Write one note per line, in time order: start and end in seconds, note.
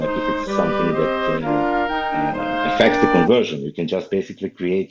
0.00 0.45 G#3
0.00 0.45 D#4
0.00 0.47 C5
0.00 0.46 C5
0.45 0.92 G3
0.45 1.39 G4
0.45 0.93 B4
0.45 0.91 D5
0.91 1.42 C4
0.91 1.40 C5
0.91 1.38 D#5
1.41 1.89 D4
1.41 1.88 F4
1.41 2.33 A#4
1.41 1.88 F5
1.88 2.10 D#4
1.88 2.35 D#4
1.88 2.35 G5
2.10 2.30 D4
2.30 2.81 G#3
2.30 2.77 D#4
2.30 2.79 C5
2.36 2.82 F5
2.80 3.28 A#3
2.80 3.27 D4
2.80 3.27 D5
2.80 3.28 G5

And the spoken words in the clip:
Like if it's something that uh, uh, affects the conversion, you can just basically create